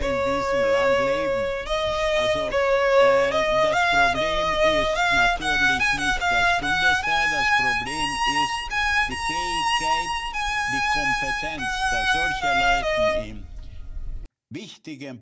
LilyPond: \new Staff \with { instrumentName = "violin" } { \time 4/4 \tempo 4 = 145 cis''1 | dis''2 cis''2 | dis''4 f''4 dis''2 | f''4 fis''4 gis''8 fis''8 f''4 |
fis''4 gis''2 ais''4~ | ais''4 gis''4 ais''2~ | ais''4 gis''2. | fis''2 f''4 dis''4 | }